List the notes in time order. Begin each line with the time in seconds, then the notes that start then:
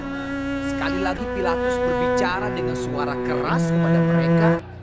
0.00 C#4
1.16 B3
2.28 B2
3.48 E3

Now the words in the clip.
Sekali lagi Pilatus berbicara dengan suara keras kepada mereka